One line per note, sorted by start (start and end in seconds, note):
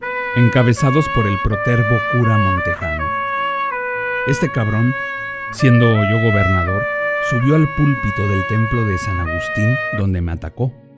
0.01 0.75 B4
0.76 1.50 C#5
1.50 2.22 D5
2.22 2.57 C#5
2.57 2.75 D5
2.80 2.98 E5
2.98 3.71 C#5
3.71 4.43 B4
4.43 5.55 C#5
5.58 5.94 D5
5.94 6.66 E5
6.66 7.40 D5
7.40 9.25 C#5
9.25 9.99 D#5